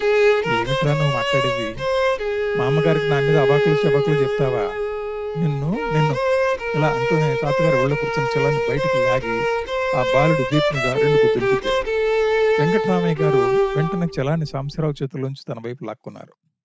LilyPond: \new Staff \with { instrumentName = "violin" } { \time 4/4 \tempo 4 = 137 gis'4 ais'8 c''8 cis''2 | c''4 gis'2.~ | gis'1~ | gis'4 ais'4 c''4 ais'4~ |
ais'4 c''4 ais'2 | c''4 ais'4 c''2 | d''8 e''8 a'4 g'8 c''8 a'4~ | a'2 g'2 | }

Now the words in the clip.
ఏమిట్రా నువ్వు మాట్లాడేది? మా అమ్మగారికి నా మీద అవాకులు చెవాకులు చెప్తావా? నిన్ను నిన్ను ఇలా అంటూనే తాతగారు ఒళ్ళో కూర్చున్న చలాన్ని బయటికి లాగి ఆ బాలుడు దీప్ మీద రెండు గుద్దులు గుద్దాడు. వెంకటరామయ్య గారు వెంటనే చలాన్ని సాంబశివరావు చేతుల్లోంచి తన వైపు లాక్కున్నారు.